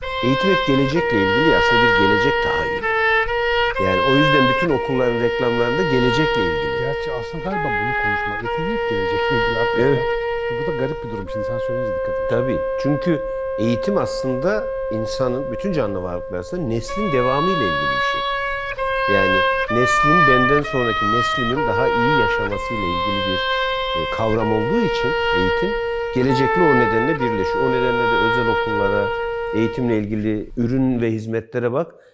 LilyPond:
\new Staff \with { instrumentName = "oboe" } { \time 4/4 \tempo 4 = 64 c''4 ais'2 a'8 ais'8 | c''4 ais'2. | gis'4 ais'2. | c''1~ |
c''2 cis''2 | c''4 d''4 dis''4 ais'4 | c''2 ais'2 | a'4 ais'2. | }